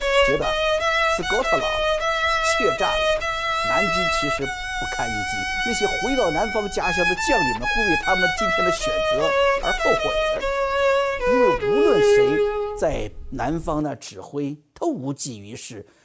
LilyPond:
\new Staff \with { instrumentName = "violin" } { \time 4/4 \tempo 4 = 150 cis''4 dis''4 e''4 fis''8 e''8 | dis''4 e''2 dis''4 | e''2. fis''4~ | fis''1~ |
fis''4 gis''4 a''4 gis''4 | fis''4 e''4 dis''4 cis''4 | fis''8 e''8 dis''4 cis''2 | b'4 gis'2. | }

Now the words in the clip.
觉得斯科特老了，怯战了，南军其实不堪一击。那些回到南方家乡的将领们会为他们今天的选择而后悔的，因为无论谁在南方那指挥都无济于事。